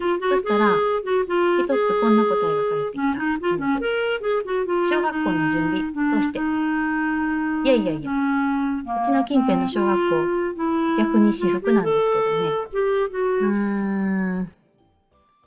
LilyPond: \new Staff \with { instrumentName = "clarinet" } { \time 4/4 \tempo 4 = 142 f'8 fis'8 gis'4. fis'8 f'4 | gis'2. cis'8 dis'8 | f'8 cis'8 ais'4 gis'8 fis'8 f'4 | dis'2 d'4 dis'4~ |
dis'2. cis'4~ | cis'4 ais4 c'4 f'4~ | f'4 e'2 f'8 g'8 | a'2 g'4 fis'4 | }